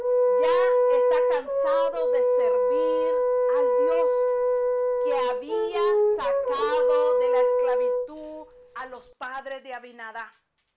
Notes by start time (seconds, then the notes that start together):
0.00 B4
1.44 C#5
1.94 B4
5.48 A4
5.71 G#4
6.21 C#5
6.44 B4
6.59 A4
6.68 B4